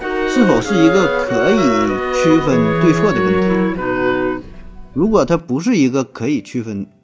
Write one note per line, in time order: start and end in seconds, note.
0.00 0.64 D#4
0.00 0.62 F#4
0.00 0.32 A#4
0.00 0.63 F#5
0.32 0.64 C5
0.64 0.96 C#4
0.64 1.26 G#4
0.64 1.89 C#5
0.64 1.27 F5
0.96 1.27 B3
1.27 1.88 A#3
1.27 2.47 F#4
1.27 1.56 F#5
1.56 1.88 E5
1.88 2.50 B3
1.88 3.12 B4
1.88 2.50 D#5
2.47 3.12 E3
2.47 3.09 G#4
2.47 3.76 C#5
3.11 3.75 F#3
3.11 3.42 F#4
3.11 3.75 A#4
3.45 3.76 E4
3.76 4.39 B2
3.76 4.40 D#4
3.76 4.38 F#4
3.76 4.39 B4